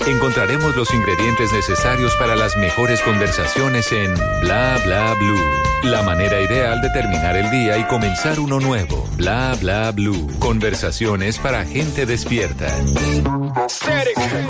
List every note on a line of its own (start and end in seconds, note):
0.00 0.83 A#4
0.85 1.69 C5
1.69 2.49 D5
2.49 3.32 D#5
3.32 4.16 D5
4.18 4.99 D#5
4.99 5.83 C5
5.83 6.67 D#5
6.68 8.33 F5
8.33 13.31 G5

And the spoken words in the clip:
encontraremos los ingredientes necesarios para las mejores conversaciones en Bla Bla Blue. La manera ideal de terminar el día y comenzar uno nuevo. Bla Bla Blue. Conversaciones para gente despierta. Static,